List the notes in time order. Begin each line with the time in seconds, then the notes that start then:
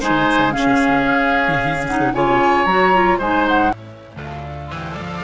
0.00 G#3 D#4 C5 G#5
0.51 C#4 G#4 F5
1.86 D#4 F#5
2.13 C#3 F4 C#5 G#5
2.64 F#3 F#4 A#5
2.93 F4
3.18 G#3 D#4 C5 G#5
3.48 F#5